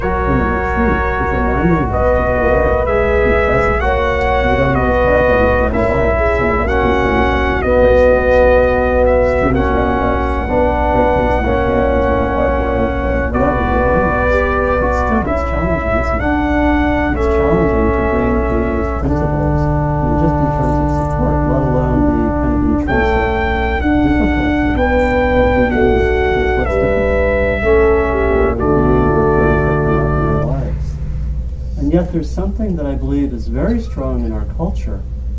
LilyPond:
<<
  \new Staff \with { instrumentName = "trumpet" } { \time 4/4 \tempo 4 = 63 cis''2 dis''4 e''4 | fis''4 dis''4 e''4 fis''4 | dis''4. e''8 fis''2~ | fis''2 d''2 |
e''4 fis''4 e''2 | fis''1 | g''4 fis''4 g''4 fis''4 | e''2 d''2 | }
  \new Staff \with { instrumentName = "horn" } { \time 4/4 ais'2 b'2 | cis''4 b'4 ais'8 gis'8 fis'4~ | fis'2. b'4 | cis''2 b'2 |
a'1~ | a'1~ | a'2 b'4 fis'4 | b'4 a'8 g'8 fis'2 | }
  \new Staff \with { instrumentName = "trombone" } { \time 4/4 fis'2. gis'4 | fis'2 e'4 cis'4 | b2 cis'4 d'4 | cis'2 fis'4 g'8 fis'8 |
e'4 d'4 cis'2 | d'1 | a4 d'2.~ | d'4 cis'4 a2 | }
  \new Staff \with { instrumentName = "tuba" } { \time 4/4 fis2 b8 ais8 gis4 | ais4 b4 cis'4 ais4 | b2 ais4 b4 | ais2 b2 |
cis'4 d'4 a2 | d2. d'4 | cis'4 d'4 b4 a4 | g4 a4 d2 | }
>>